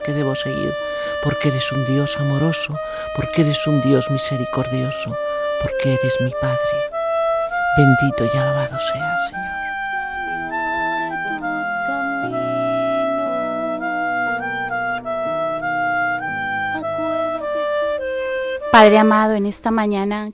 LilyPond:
\new Staff \with { instrumentName = "clarinet" } { \time 4/4 \tempo 4 = 100 d''1~ | d''8 dis''2.~ dis''8~ | dis''8 d''4 c''4 d''4 e''8~ | e''8 f''4 d''4 e''8 f''8 g''8~ |
g''4. a''4 g''8 f''4~ | f''8 e''2~ e''8 f''4 | g''8 f''8 e''4 f''4 g''4 | e''4 d''4 c''4 d''4 | }